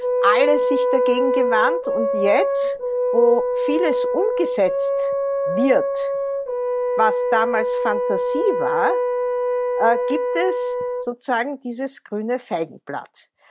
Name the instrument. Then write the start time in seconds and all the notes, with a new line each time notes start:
horn
0.00 B4
1.83 C#5
2.79 B4
4.62 C#5
6.46 B4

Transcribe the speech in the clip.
alle sich dagegen gewandt und jetzt, wo vieles umgesetzt wird, was damals Fantasie war, äh, gibt es sozusagen dieses grüne Feigenblatt.